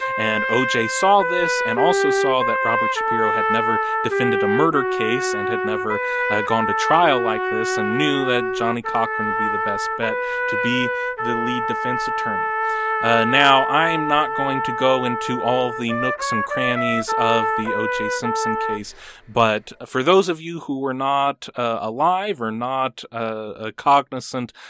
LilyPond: \new Staff \with { instrumentName = "trumpet" } { \time 4/4 \tempo 4 = 102 c''2 b'4 g'4 | c''4 a'2 g'4 | fis'2 b'4 a'4 | fis'2. a'4~ |
a'4 b'2 a'4~ | a'1~ | a'2. d''8 cis''8 | d''8 e''8 a'4 b'4 a'4 | }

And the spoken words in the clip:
And OJ saw this and also saw that Robert Shapiro had never defended a murder case and had never uh, gone to trial like this, and knew that Johnnie Cochran would be the best bet to be the lead defense attorney. Uh, now, I'm not going to go into all the nooks and crannies of the O.J. Simpson case, but for those of you who were not uh, alive or not uh, uh cognizant